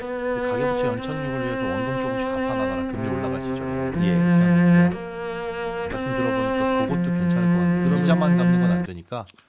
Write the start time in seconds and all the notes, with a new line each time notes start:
0.00 B3
0.97 C4
2.93 C3
3.94 F3
4.92 A#3
5.92 C4
6.88 F3